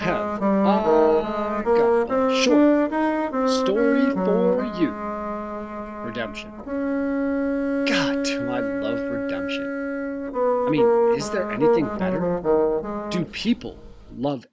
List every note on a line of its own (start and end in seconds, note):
0.00 0.39 G#3
0.39 0.81 G3
0.83 1.22 D#3
1.22 1.63 G#3
1.64 2.05 A#3
2.09 2.48 C4
2.48 2.89 D4
2.90 3.31 D#4
3.31 3.72 C4
3.74 4.15 C#4
4.15 4.56 F#3
4.56 6.63 G#3
6.65 10.32 C#4
10.32 10.73 B3
10.75 11.17 A#3
11.18 11.59 G#3
11.59 11.79 A#3
11.79 11.98 G#3
11.98 12.19 F#3
12.19 12.39 F3
12.42 12.81 D#3
12.81 13.23 G#3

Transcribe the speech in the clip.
have I got a short story for you. Redemption. God, do I love redemption. I mean, is there anything better? Do people love